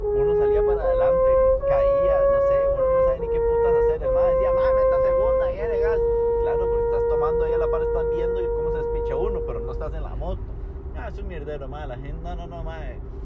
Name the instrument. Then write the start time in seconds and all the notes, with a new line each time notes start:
horn
0.00 G#4
0.80 C5
1.60 C#5
2.76 C5
3.19 A#4
4.02 C5
5.58 A#4